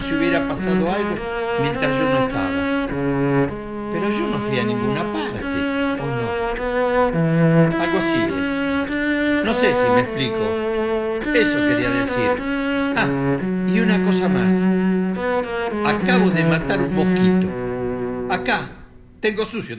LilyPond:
\new Staff \with { instrumentName = "cello" } { \time 4/4 \tempo 4 = 103 cis'4 fis8 gis8 ais4 c'4 | cis'4 cis4 gis2~ | gis4~ gis16 cis'4 ais4 b8.~ | b16 e4 e'4 cis'4 d'8.~ |
d'16 b4 a2 d'8.~ | d'16 cis'8 b8 cis'4 cis8. fis4~ | fis2 b8 ais8 gis8 fis8 | e8 cis8 fis4 b,2 | }